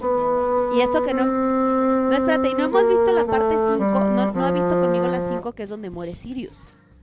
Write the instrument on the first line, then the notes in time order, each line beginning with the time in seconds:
bassoon
0.00 B3
1.09 C4
2.71 A#3
3.26 A3
3.78 G3
4.33 F3